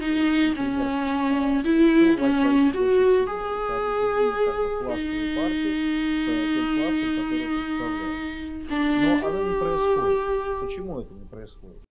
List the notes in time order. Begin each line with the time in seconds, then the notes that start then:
0.00 D#4
0.55 C#4
1.64 E4
2.17 C#4
2.73 F#4
3.27 G#4
4.89 D#4
8.70 D4
9.22 G4